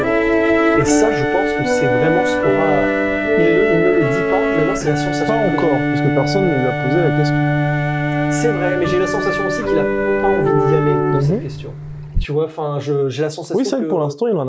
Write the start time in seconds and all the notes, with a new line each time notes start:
0.00 C#4 E4 A4 E5
0.82 D4 F#5
1.62 B3 B4
2.42 G3 E5
3.24 A3 A4
4.01 C#4
4.81 D3 D4 F#5
8.83 F#3 D5
9.62 G3 B4
10.03 G4
10.45 D3 A4
10.85 F#4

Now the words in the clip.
vois. Et ça, je pense que c'est vraiment ce qu'aura. Il, le- il ne le dit pas, mais moi, c'est la sensation. Pas que encore, parce que personne ne lui a posé la question. C'est vrai, mais j'ai la sensation aussi qu'il a pas envie d'y aller dans Mhm. cette question. Tu vois, enfin, j'ai la sensation Oui, c'est vrai que que pour l'instant, il n'en